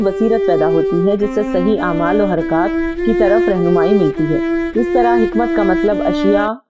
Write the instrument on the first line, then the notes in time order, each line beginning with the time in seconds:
viola
0.00 G4
1.20 C4
1.76 D4
2.39 E4
2.96 F4
3.55 G4
4.14 E4
4.74 F4
5.32 E4
5.90 D4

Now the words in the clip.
بصیرت پیدا ہوتی ہے، جس سے صحیح اعمال و حرکات کی طرف رہنمائی ملتی ہے۔ اس طرح حکمت کا مطلب اشیاء